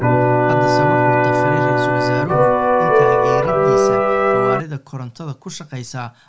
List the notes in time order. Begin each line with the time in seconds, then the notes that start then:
0.00 B2 D4 F#4 B4
2.28 B3 F#4 B4 D5
2.88 A3
3.46 G3 G4 E5